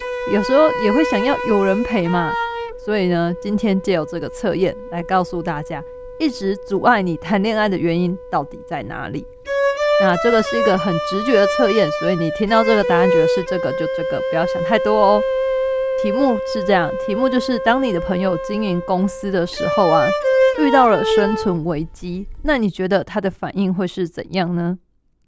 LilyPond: \new Staff \with { instrumentName = "violin" } { \time 4/4 \tempo 4 = 89 b'2. ais'4 | b'1~ | b'1~ | b'2 cis''8 d''8 e''8 cis''8 |
d''2~ d''8 c''8 b'4 | c''1~ | c''1~ | c''4 d''4 c''8 ais'8 a'4 | }